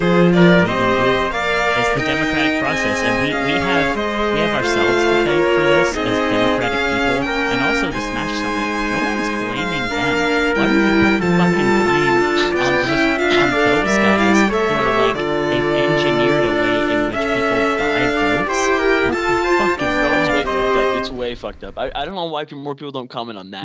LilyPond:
<<
  \new Staff \with { instrumentName = "violin" } { \time 4/4 \tempo 4 = 91 c''8 d''8 dis''4 f''4 g''4 | gis''4 f''4 dis''4 f''4 | cis''4 dis''4 f''4 g''4 | gis''2~ gis''8 f''4. |
g''4 a''2 g''4 | f''4 e''8 f''16 g''16 e''4 d''4~ | d''2 e''4 f''4 | g''4 a''4 g''8. f''16 dis''4 | }
  \new Staff \with { instrumentName = "trumpet" } { \time 4/4 gis'8 ais'8 c''4 d''4 dis''4~ | dis''4. cis''8 c''2 | ais'4 gis'2 ais'4 | c''2. ais'4~ |
ais'4 a'2 d''8 e''8~ | e''8 d''4. cis''4 a'4~ | a'2 e''4. d''8 | c''8 ais'8 a'8 c''8 d''4 c''4 | }
  \new Staff \with { instrumentName = "viola" } { \time 4/4 f'4 g'4 ais'2 | gis'2. f'4~ | f'4 dis'4 cis'2 | dis'2. d'4 |
e'4 f'2~ f'8 e'8 | f'8 a'8 ais'8 e'8 a'8 g'8 f'4~ | f'2 a'2 | g'4 f'4 d'4 g'4 | }
  \new Staff \with { instrumentName = "cello" } { \time 4/4 f4 c'4 ais4 dis'4 | c'4 cis'4 gis4 a4 | ais4 c'4 cis'4 ais4 | gis2. ais4 |
g4 f8 g8 f'8 d'8 b8 cis'8 | d'4 g4 a4 d4~ | d4 d'4 cis'4 d'4 | e'4 f'4 b4 c'4 | }
>>